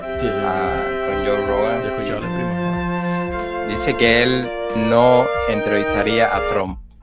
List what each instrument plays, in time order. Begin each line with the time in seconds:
0.00 cello C4, horn G4, flute E5, violin G5
2.20 cello F3, horn F4, flute C5, violin A5
3.31 cello A3, violin F5
4.40 cello A#3, flute A#4, violin D5
4.96 horn A#4, flute D5, violin F5
5.51 cello D#4, flute D#5, violin G5
6.03 flute D5, violin F5
6.09 cello A#3
6.33 horn G#4